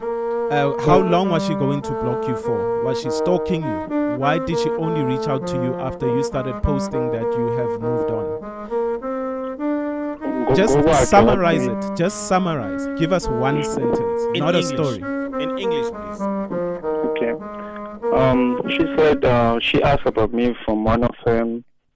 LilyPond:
\new Staff \with { instrumentName = "bassoon" } { \time 4/4 \tempo 4 = 100 ais4. a8 g4 a4 | ais4 dis4 dis'8 d'8 c'8 ais8 | a4 f4 ais8 gis8 g8 dis8 | ais4 dis4 gis8 ais8 c'4 |
d'4 dis'2 g4 | gis4 cis'4 a4 ais4 | c'4 cis'8 c'8 ais8 gis8 g8 f8 | dis4 gis4 ais8 b8 cis'4 | }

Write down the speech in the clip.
Uh, how long was she going to block you for? Was she stalking you? Why did she only reach out to you after you started posting that you have moved on? ngo- Just ngokwakhe summarize it. Just summarize. Give us one sentence, In not a story. In English, please. Okay. Um, she said uh, she asked about me from one of them